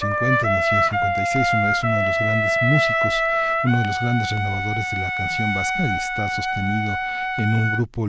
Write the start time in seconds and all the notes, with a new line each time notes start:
0.00 D5
0.43 E5
0.92 F5
1.82 E5
3.66 F#5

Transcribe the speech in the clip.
50, nació en 56, uno, es uno de los grandes músicos, uno de los grandes renovadores de la canción vasca. Él está sostenido en un grupo